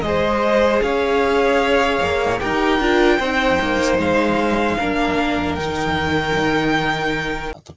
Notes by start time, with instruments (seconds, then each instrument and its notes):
0.00 cello G#3, viola G#4, violin D#5
0.06 violin C5
0.82 cello C#4, violin C#5 F5
2.00 cello A#3
2.39 cello D#4, viola G4, violin A#4 G5
2.79 cello D4, viola F4
3.18 cello C4, viola D#4, violin C5
3.61 cello A#3
3.98 cello G#3, violin F5
4.77 cello A#3, viola D4, violin A#4
5.54 cello D#3, viola D#4, violin G5